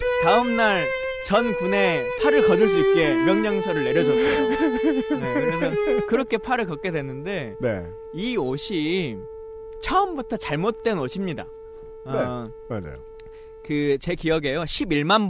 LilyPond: \new Staff \with { instrumentName = "violin" } { \time 4/4 \tempo 4 = 138 b'4 c''2 b'4~ | b'4 a'4 g'4 e'4 | a'1 | b'4 gis'4 a'2~ |
a'1~ | a'1~ | a'1~ | a'1 | }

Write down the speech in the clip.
다음 날전 군에 팔을 걷을 수 있게 명령서를 내려줬어요. 네, 그래서 그렇게 팔을 걷게 됐는데 네. 이 옷이 처음부터 잘못된 옷입니다. 어, 맞아요. 그제 기억에요. 11만